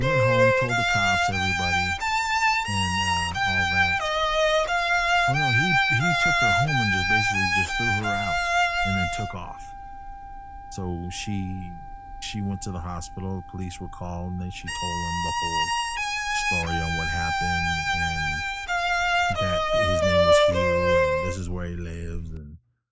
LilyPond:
\new Staff \with { instrumentName = "violin" } { \time 4/4 \tempo 4 = 90 c''4 f''4 g''4 a''4 | ais''4 g''4 dis''4 f''4 | g''4 f''4 g''4 gis''8 g''8 | f''2 g''2~ |
g''1~ | g''2 ais''2 | gis''4 g''2. | f''4 dis''4 d''8. c''4~ c''16 | }